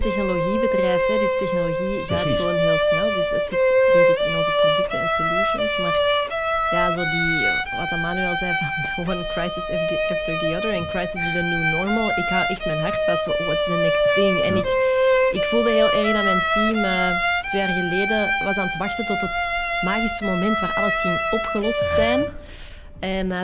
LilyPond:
\new Staff \with { instrumentName = "violin" } { \time 4/4 \tempo 4 = 86 c''2. d''4~ | d''4 c''4 d''4 e''4 | d''4 e''4 fis''4 g''4~ | g''4 dis''2. |
g''4 f''4 dis''4 d''4~ | d''4 c''4 d''4 e''4 | f''4 g''2 f''4~ | f''4 e''2 d''4 | }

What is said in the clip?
technologiebedrijf, hè, dus technologie gaat Precies. gewoon heel snel. Dus het zit denk ik in onze producten en solutions. Maar ja, zo die, wat Manuel zei van one crisis after- the other en crisis is the new normal. Ik hou echt mijn hart vast, zo what's the next thing? En ik, ik voelde heel erg dat mijn team eh, twee jaar geleden was aan het wachten tot het magische moment waar alles ging opgelost zijn. En eh,